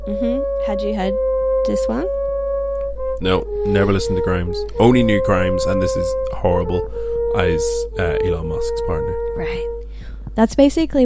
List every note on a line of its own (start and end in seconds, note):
0.00 0.99 C#5
0.99 1.95 C5
1.95 2.94 C#5
2.95 3.20 C5
3.22 3.45 A#4
3.45 3.93 G#4
3.93 4.42 A#4
4.43 4.68 G#4
4.74 4.90 A#4
4.90 6.39 C5
6.45 6.64 A#4
6.64 6.89 A4
6.92 7.91 A#4
7.92 8.40 A4
8.40 9.89 A#4